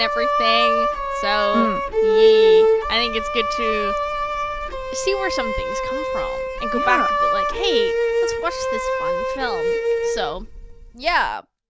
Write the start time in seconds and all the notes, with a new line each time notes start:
0.00 D5
0.94 C#5
1.92 A4
2.81 D5
4.71 C5
6.58 D5
7.54 A#4
8.45 C5
9.40 A#4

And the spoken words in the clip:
everything. So Mm. yeah, I think it's good to see where some things come from and go Yeah. back and be like, hey, let's watch this fun film. So yeah,